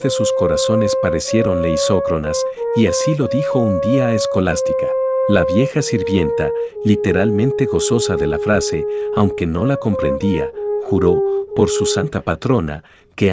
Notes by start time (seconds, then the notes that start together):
0.00 C5
1.25 C#5
2.22 C5
2.56 A#4
2.85 C5
3.18 C#5
4.47 C5
5.76 A#4
6.72 G#4
9.53 C#5
9.89 C5
10.20 A#4
10.53 G#4
10.83 G4
11.47 G#4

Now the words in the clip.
de sus corazones parecieronle isócronas, y así lo dijo un día a Escolástica. La vieja sirvienta, literalmente gozosa de la frase, aunque no la comprendía, juró, por su santa patrona, que